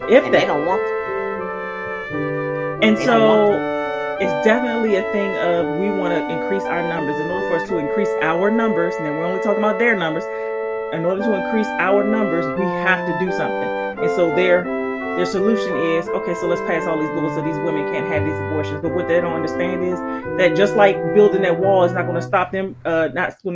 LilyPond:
<<
  \new Staff \with { instrumentName = "trumpet" } { \time 4/4 \tempo 4 = 86 e''2 d''2 | e''4 fis''4 g''8 fis''8 e''4 | fis''4. g''8 a''4 e''4~ | e''1 |
g''4 e''4 a''4 g''4 | f''4 e''4 d''4 c''4~ | c''4 b'2 g'4~ | g'8 a'8 b'4 g'4 fis'4 | }
  \new Staff \with { instrumentName = "horn" } { \time 4/4 c''2. b'4 | cis''4 d''2 a'4~ | a'4 b'4 a'8 b'8 cis''4~ | cis''1 |
d''4 c''2 b'4 | a'4 g'8 a'8 b'4 a'4~ | a'4 g'2 e'4~ | e'4 fis'4 e'4. dis'8 | }
  \new Staff \with { instrumentName = "trombone" } { \time 4/4 g'4 a'2 g'4~ | g'4 a'4 d'4 e'4 | d'2. a'4~ | a'1 |
d'4 g'4 f'8 e'8 d'4 | c'8 d'8 e'8 fis'8 g'8 f'8 e'4 | d'2. c'4~ | c'4 b2. | }
  \new Staff \with { instrumentName = "tuba" } { \time 4/4 c'8 b8 a8 g8 fis4 d4 | e'4 d'8 cis'8 b4 cis'4 | d'4 b4 fis8 g8 a4~ | a1 |
b4 c'4 f4 g4 | a8 b8 c'4 g4 a8 g8 | fis8 d8 g4 g,4 c'8 b8 | c'4 dis4 e4 b,4 | }
>>